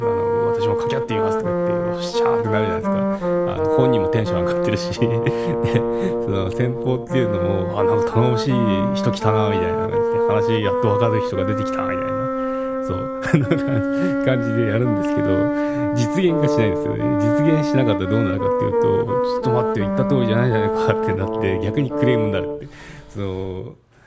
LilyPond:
\new Staff \with { instrumentName = "bassoon" } { \time 4/4 \tempo 4 = 85 ais4. a8 f4 ais8 a8 | g8 f8 dis4 f4 ais,4~ | ais,2 f4 ais8 a8 | g4 a4 ais4 b4 |
c'2. cis'4~ | cis'4 d'2 d4 | d'4. cis'8 b8 ais8 b8 a8 | g4 a4 a,4 d4 | }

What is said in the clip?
あの私も掛け合ってみますとか言ってよっしゃーってなるじゃないですか。あの本人もテンション上がってるし。でその先方っていうのもあなんか頼もしい人来たなみたいな感じで話やっと分かる人が出てきたみたいな。そう、 感じでやるんですけど、実現化しないんですよね。実現しなかったらどうなるかっていうと、ちょっと待って言った通りじゃないじゃないかってなって、逆にクレームになるって、その、